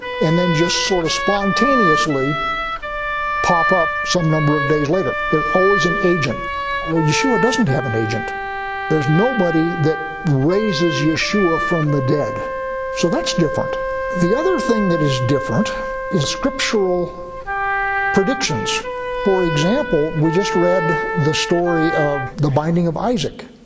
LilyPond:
\new Staff \with { instrumentName = "oboe" } { \time 4/4 \tempo 4 = 86 b'4. cis''8 d''4 e''4 | d''2 cis''4 d''4~ | d''4 cis''4 a'4 g'4~ | g'2. c''4 |
d''4 c''2.~ | c''1~ | c''4 g'4. a'8 b'4~ | b'4 a'2 g'4 | }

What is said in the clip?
and then just sort of spontaneously pop up some number of days later. There's always an agent. Well, Yeshua doesn't have an agent. There's nobody that raises Yeshua from the dead. So that's different. The other thing that is different is scriptural predictions. For example, we just read the story of the binding of Isaac.